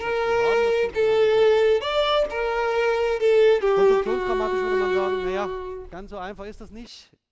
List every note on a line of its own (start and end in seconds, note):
0.00 0.90 A#4
0.94 1.80 A4
1.80 2.25 D5
2.30 3.19 A#4
3.19 3.61 A4
3.61 4.05 G4
4.05 5.85 F#4